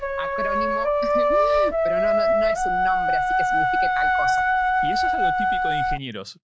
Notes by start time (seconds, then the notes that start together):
0.00 C#5
0.84 D5
1.71 E5
2.54 F#5